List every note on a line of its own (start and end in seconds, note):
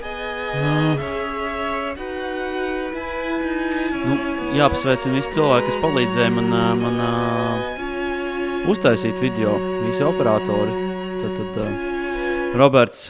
0.00 0.98 B3
0.00 1.94 G#4
0.00 0.99 D#5
0.00 0.96 G#5
0.96 1.96 C#4
0.96 1.97 C#5
0.96 1.93 E5
1.96 2.93 D#4
1.96 2.92 F#4
1.96 3.91 B4
1.96 2.93 F#5
2.92 4.85 E4
2.92 3.42 E4
2.92 4.87 G#5
3.42 3.91 D#4
3.91 4.37 C#4
3.91 5.33 C#5
4.37 4.83 B3
4.83 5.31 A#3
4.83 7.75 F#4
4.83 6.79 A#5
5.32 5.81 G#3
5.32 5.82 B4
5.83 6.82 F#3
5.83 6.31 C#5
6.34 6.79 A#4
6.79 7.76 B3
6.79 7.75 D#5
6.79 8.72 G#5
7.76 8.72 C#4
7.76 8.71 F4
7.76 12.14 C#5
8.71 11.63 F#3
8.71 11.61 F#4
8.71 11.63 A#5
11.64 12.60 C#4
11.64 12.60 F4
11.64 12.60 G#5
12.14 12.60 B4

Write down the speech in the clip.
Uh, nu, jāpasveicina visi cilvēki, kas palīdzēja man, ā, man uh, uztaisīt video, visi operatori. Tad, tad uh, Roberts,